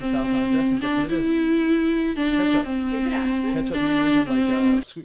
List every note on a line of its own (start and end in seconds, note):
0.00 0.80 C4
0.81 1.08 D4
1.08 2.16 E4
2.16 2.64 D4
2.64 3.71 C4
3.74 4.26 D4
4.26 4.79 C4